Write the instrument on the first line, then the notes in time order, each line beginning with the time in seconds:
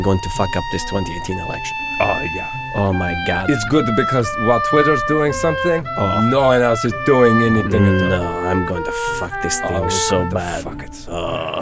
oboe
0.00 A#5
1.30 A5
2.91 G5
3.43 F5
3.72 E5
4.23 D5
5.27 C5
5.84 E5
6.37 F5
6.61 E5
6.90 D5
7.70 C5
8.19 A4
8.74 A#4
9.30 G4
9.80 A4